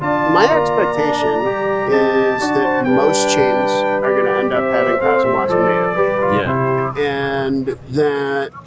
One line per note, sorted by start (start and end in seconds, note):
0.00 0.48 D4
0.00 0.95 F4
0.00 1.91 D5
0.00 0.49 A5
0.49 1.19 A#3
0.49 1.91 A#5
0.96 1.44 D4
1.19 1.40 A3
1.40 1.88 G3
1.40 2.40 G4
1.89 2.36 C4
1.89 2.39 D#5
1.89 2.84 A5
2.40 2.85 D4
2.40 2.87 F#4
2.40 2.63 D5
2.63 2.86 C5
2.84 4.51 G3
2.84 4.03 D4
2.84 4.52 B4
2.84 4.03 G5
4.03 4.98 G4
4.03 4.51 D5
4.54 4.75 C4
4.54 5.94 C5
4.54 5.01 E5
4.75 4.99 B3
4.99 5.23 A3
4.99 5.47 C4
4.99 5.23 F5
5.23 5.46 G3
5.23 5.47 E5
5.47 5.96 F3
5.47 5.95 A4
5.47 6.45 D5
5.94 6.43 G3
5.94 6.19 G4
5.94 6.42 B4
6.21 6.44 F4
6.44 6.92 C3
6.44 6.94 E4
6.44 6.92 G4
6.44 6.93 C5